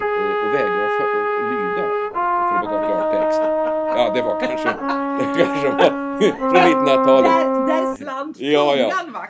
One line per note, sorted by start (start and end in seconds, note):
0.00 2.11 G#4
2.14 2.65 F4
2.65 4.77 D#4
4.79 6.37 C#4
6.37 7.96 C4